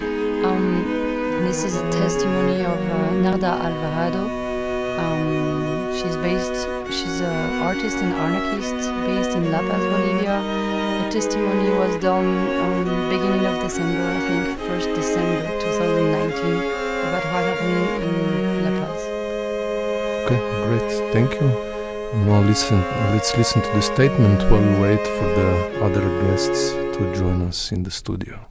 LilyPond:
<<
  \new Staff \with { instrumentName = "violin" } { \time 4/4 \tempo 4 = 70 gis'4 b'4 cis''2 | dis''1 | fis''4. e''8 dis''4 cis''4 | dis''4 b'4 cis''4 dis''4 |
fis''4 dis''2 f''4~ | f''4 dis''2.~ | dis''2 f''2 | dis''2 cis''2 | }
  \new Staff \with { instrumentName = "violin" } { \time 4/4 dis'2 gis'4 fis'4~ | fis'1~ | fis'1 | ais'4 gis'4 fis'2~ |
fis'4 gis'4 c''4 cis''4~ | cis''2 c''2~ | c''2 cis''2~ | cis''4 c''4 gis'2 | }
  \new Staff \with { instrumentName = "viola" } { \time 4/4 b2. ais4 | b1 | cis'8 b8 cis'4 b4 ais4 | dis'2 cis'4 b4 |
cis'4 dis'4 gis'2 | ais'2 gis'2~ | gis'2. ais'4~ | ais'4 gis'4 f'2 | }
  \new Staff \with { instrumentName = "cello" } { \time 4/4 gis4. dis8 e8 cis8 fis4 | b,2. b4 | ais2 b4 fis4 | g4 gis4 ais4 b4 |
ais4 c'4 gis4 cis'8 c'8 | ais8 gis8 fis4 gis2~ | gis2 cis'8 c'8 ais8 gis8 | fis4 gis4 cis2 | }
>>